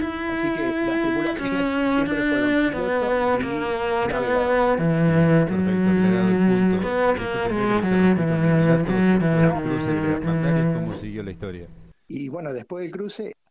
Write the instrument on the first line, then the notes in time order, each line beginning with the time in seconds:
cello
0.00 E4
1.39 C#4
2.06 D4
2.72 B3
3.42 A#3
4.11 B3
4.78 E3
5.49 F#3
6.82 B3
7.17 A#3
7.50 G#3
7.82 F#3
8.16 E3
8.88 F#3
9.20 E3
9.54 D#3
10.22 E3